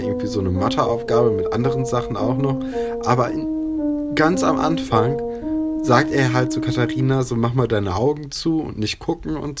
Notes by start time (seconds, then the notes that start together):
0.00 B3
0.55 C4
0.83 A#3
1.06 A3
1.62 A#3
2.18 C4
2.72 A#3
3.24 D#4
3.77 D4
4.32 C4
4.90 A#3
5.41 D#4